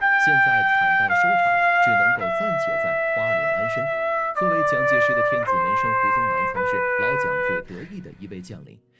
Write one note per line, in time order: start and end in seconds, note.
0.00 1.09 G5
1.09 2.18 F5
2.20 4.35 E5
4.35 5.44 D5
5.46 6.55 C5
6.55 7.64 B4